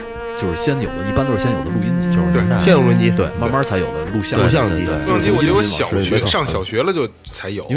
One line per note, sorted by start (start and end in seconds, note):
0.00 0.81 A#3
0.86 1.66 C4
1.66 3.26 F3
3.26 4.07 A#3
4.09 5.71 D#4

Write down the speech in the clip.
就是先有的，一般都是先有的录音机，九十年代现有录音机，对，慢慢才有的录像录像机对，录像机，我觉得我小学上小学了就才有因为。